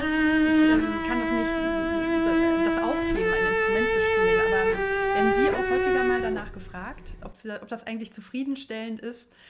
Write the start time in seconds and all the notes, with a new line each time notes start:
0.00 D#4
0.79 E4
3.15 A4
4.74 G4
5.54 F#4